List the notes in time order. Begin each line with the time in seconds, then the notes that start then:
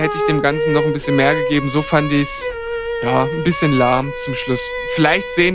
0.00 G#4
0.49 A#4
1.03 B4
1.53 C#5
2.41 B4
2.51 A#4
3.50 C#5
4.02 B4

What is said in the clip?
hätte ich dem Ganzen noch ein bisschen mehr gegeben. So fand ich's ja, ein bisschen lahm zum Schluss. Vielleicht sehen